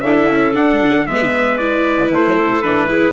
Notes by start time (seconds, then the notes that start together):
0.00 D4 E4 A4 E5
0.30 C#4
0.53 D4 F#5
1.06 G#3 B3 B4 E5
1.57 E4 D5
2.11 A3 C5
2.36 A4
2.62 E3 D4 B4
2.87 E4 G#4